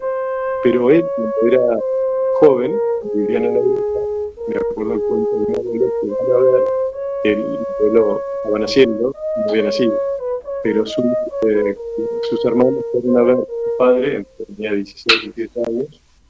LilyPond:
\new Staff \with { instrumentName = "horn" } { \time 4/4 \tempo 4 = 138 c''2 cis''2 | c''2 ais'4 gis'4~ | gis'2 ais'4 gis'4~ | gis'4 ais'4 c''2 |
cis''1~ | cis''4 dis''4 cis''4. b'8 | cis''8 ais'8 dis''4 cis''8 b'8 ais'4~ | ais'2 c''4 ais'4 | }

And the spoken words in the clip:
Pero él, cuando era joven, vivía en Europa, me acuerdo el cuento de mi abuelo, que van a ver, el abuelo estaba naciendo, no había nacido, pero eh, sus hermanos fueron a ver a su padre, tenía 16, 17 años,